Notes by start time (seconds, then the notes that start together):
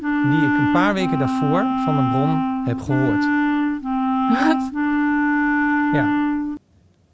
0.00 D4
0.95 C4
2.87 D4
3.81 C4
4.71 D4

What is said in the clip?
Die ik een paar weken daarvoor van een bron heb gehoord. Wat? Ja.